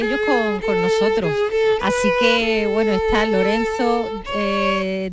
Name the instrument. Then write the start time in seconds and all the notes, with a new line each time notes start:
violin
0.00 G#4
0.61 A4
1.22 G#4
1.51 A4
1.79 B4
2.41 A4
4.25 C#5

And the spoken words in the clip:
ellos con, nosotros. Así que, bueno, está Lorenzo eh,